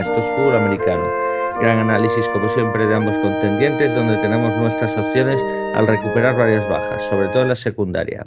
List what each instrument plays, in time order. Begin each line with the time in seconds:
0.00 tuba A#3, trombone D4, horn A#4, trumpet F5
0.76 tuba A3, trombone F4, horn C5, trumpet C5
1.53 tuba A#3, horn A#4, trumpet D5
2.99 tuba D#4, trombone D#4, trumpet G5
5.27 tuba G3, trumpet A#5
6.00 tuba G#3, horn C5, trumpet G#5